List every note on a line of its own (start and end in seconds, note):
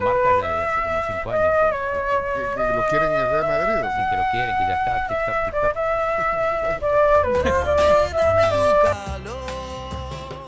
0.00 0.42 B4
0.42 1.27 E5
1.29 1.71 D#5
1.71 2.56 C#5
2.56 3.40 D#5
3.40 3.82 E5
3.82 5.09 F#5
5.09 5.51 E5
5.52 5.73 D5
5.74 6.81 E5
6.81 7.23 D5
7.23 7.43 B4
7.43 7.64 C5
7.65 8.07 D5
8.12 8.50 E5
8.50 8.93 D5